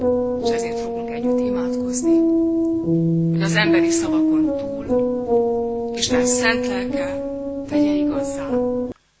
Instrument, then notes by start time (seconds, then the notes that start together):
tuba
0.00 B3
0.42 A#3
1.22 B3
2.02 E4
2.83 E3
3.63 E4
4.04 D#4
4.43 C#4
4.88 B3
5.26 A#3
6.09 B3
6.89 C#4
7.71 D4
8.12 C#4
8.49 B3